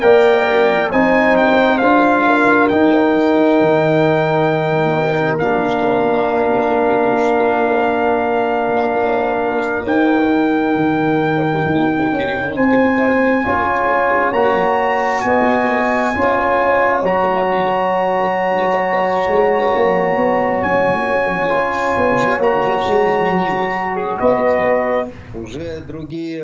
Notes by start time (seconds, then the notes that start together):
0.00 A#3 A#4 D5 G5
0.90 C4 D#4 C5 G#5
1.36 G5
1.78 D4 F4 F5
2.26 A#4
2.68 D#4 G5
3.61 D#3
5.38 A#3 D4 F5
9.85 D#4 G5
10.75 D#3
11.65 D#4
12.11 C#4
12.54 C4 C5 G#5
13.43 C#4 F4 C#5
14.32 A#3 F#4 A#5
15.20 B3 D#5 G#5
16.14 C#4 F4 C#5
17.02 F#3 F#4 A#5
19.27 G#3
19.75 A#3
20.16 B3
20.61 C#4 G#5
21.49 F4
21.96 B3
22.38 A#3 F#4 A#5
22.87 G#3
23.29 F#3
23.95 G#4
24.19 B3 B4 D#5